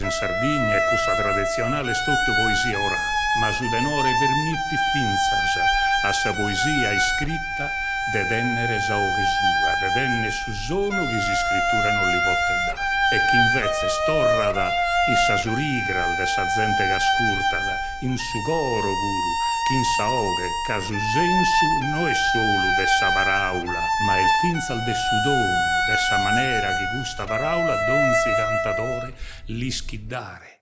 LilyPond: \new Staff \with { instrumentName = "violin" } { \time 4/4 \tempo 4 = 66 e''2 fis''4 gis''4 | a''4 g''2 fis''4 | g''1 | f''2 g''4 dis''4 |
f''4 g''2. | ais''2. a''4 | g''2 a''4 fis''4~ | fis''2 e''2 | }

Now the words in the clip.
in Sardegna e cussa tradizionale è tutto poesia orale, ma su tenore permitti finzasa a sa poesia iscritta de dennere saoghe sua, de denne su sono che si scrittura non li potte dare e che invece storrada issa surigral de sa gente che ascurtada in su coro puru, che in sa oghe, ca su sensu non è solo de sa paraula, ma il finzal de su donu, de sa manera che gusta paraula donzi cantatore li schiddare